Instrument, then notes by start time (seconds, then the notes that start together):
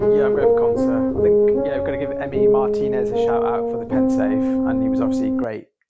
tuba
0.00 G#3
0.40 A#3
0.75 C4
1.16 G#3
1.54 C#4
2.34 G#3
3.12 A#3
3.90 C4